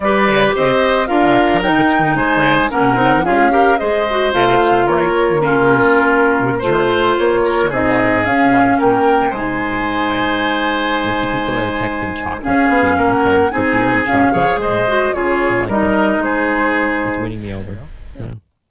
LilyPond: <<
  \new Staff \with { instrumentName = "flute" } { \time 4/4 \tempo 4 = 111 d''4 dis''4 f''4 g''4 | gis''4 fis''4 f''4 dis''4 | f''4 cis''4 ais'2~ | ais'16 c''4 cis''4 dis''4 f''8.~ |
f''16 g''4 gis''2~ gis''8.~ | gis''2. f''4~ | f''16 fis''8. gis''4 f''4 dis''4 | cis''4 dis''4 c''2 | }
  \new Staff \with { instrumentName = "oboe" } { \time 4/4 b'4 c''4 ais'2 | c''4 ais'4 gis'8 ais'8 c''4~ | c''4 ais'4 f'2~ | f'16 c''4. ais'8 gis'4.~ gis'16~ |
gis'16 ais'4 c''2~ c''8.~ | c''2. gis'4 | ais'4 gis'4. cis''8 c''4 | gis'4 ais'4 gis'2 | }
  \new Staff \with { instrumentName = "clarinet" } { \time 4/4 g'2 f'4 dis'4~ | dis'4 cis'8 dis'8 f'8 g'8 gis'8 fis'8 | f'2 cis'2~ | cis'16 f'2 dis'4 cis'8.~ |
cis'4~ cis'16 dis'2~ dis'8.~ | dis'2. cis'4~ | cis'4 dis'4 cis'8 gis'4 fis'8 | f'4 dis'2. | }
  \new Staff \with { instrumentName = "bassoon" } { \time 4/4 g4 c'4 d'4 dis'4 | gis4 ais8 c'8 cis'4 gis4 | a4 ais2.~ | ais16 a4 ais4 c'4 cis'8.~ |
cis'16 ais4 gis2~ gis8.~ | gis2. cis'8 b8 | ais4 c'4 cis'8 f8 gis4 | cis4 g4 gis2 | }
>>